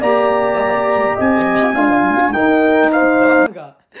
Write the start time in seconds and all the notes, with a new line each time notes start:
0.00 A#3 G4 D5 A#5
1.15 C4 D#5 G#5
1.74 D4 F4 F5
2.32 D#4 A#4 G5
2.92 C5 F5